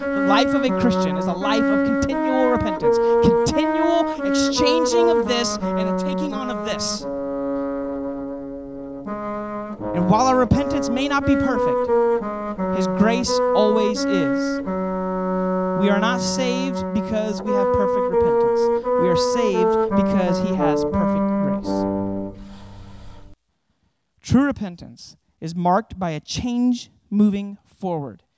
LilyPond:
\new Staff \with { instrumentName = "bassoon" } { \time 4/4 \tempo 4 = 86 cis'4 fis4 cis'4 dis'4 | ais4 dis'4 cis'8 b8 ais8 gis8 | fis4 gis4 cis2~ | cis4 gis4 gis,4 cis4 |
cis'8 b8 ais8 gis8 fis4 b4 | cis'4 fis2.~ | fis4 b4 ais4 b4 | a8 g8 fis8 d8 g4 g,4 | }